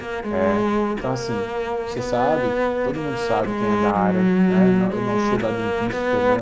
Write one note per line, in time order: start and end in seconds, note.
0.00 0.23 A#3
0.23 0.97 G#3
1.00 1.97 A#3
1.97 2.95 B3
2.95 3.44 A#3
3.45 3.94 G#3
3.94 4.90 F#3
4.90 5.39 G#3
5.41 5.90 A#3
5.92 6.39 B3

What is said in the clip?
É. Então, assim, você sabe, todo mundo sabe quem é da área, né? Não, eu não sou da dentística, né?